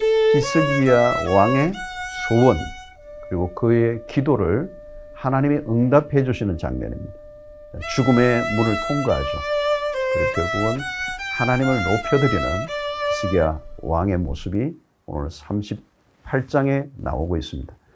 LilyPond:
\new Staff \with { instrumentName = "violin" } { \time 4/4 \tempo 4 = 142 a'4 cis''4 e''4 cis''4 | fis''2. d''4~ | d''1~ | d''1~ |
d''2~ d''8 e''4.~ | e''4. d''2 c''8~ | c''8 e''4 fis''4 g''4 f''8~ | f''8 e''4. d''2 | }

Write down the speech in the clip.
히스기야 왕의 소원, 그리고 그의 기도를 하나님이 응답해 주시는 장면입니다. 죽음의 문을 통과하죠. 그리고 결국은 하나님을 높여드리는 히스기야 왕의 모습이 오늘 38장에 나오고 있습니다.